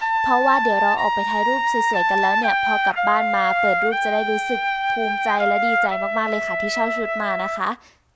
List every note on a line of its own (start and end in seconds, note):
0.00 0.97 A5
0.97 1.94 A#5
1.94 2.43 A5
2.43 2.92 G5
2.95 3.91 F5
3.91 5.39 G5
5.39 5.88 F5
5.90 7.61 E5